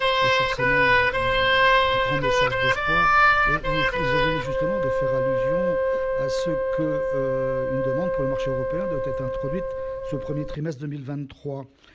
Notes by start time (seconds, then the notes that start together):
0.00 C5
0.57 B4
1.12 C5
2.22 B4
2.50 C5
2.75 D5
3.63 C5
3.92 B4
4.44 C5